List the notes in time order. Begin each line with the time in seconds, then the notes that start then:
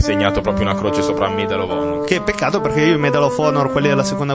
0.02 D4
0.43 G3
0.83 D3
1.24 A3
1.67 D3
2.13 G#3
2.55 A3
2.98 B3
3.39 C4
3.79 G3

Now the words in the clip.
segnato proprio una croce sopra Medal of Honor. Che peccato perché io i Medal of Honor, quelli della seconda